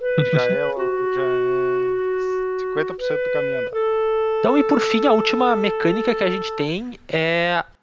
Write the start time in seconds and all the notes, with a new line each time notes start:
0.00 B4
0.76 F#4
2.98 B4
3.72 A4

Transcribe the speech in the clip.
já é, já é 50% do caminho andado. Então, e por fim, a última mecânica que a gente tem é